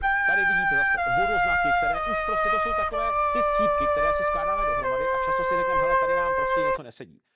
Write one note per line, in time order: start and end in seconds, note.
0.01 0.97 G5
0.97 1.94 F5
1.94 2.90 D#5
2.92 4.83 D5
4.83 6.77 C5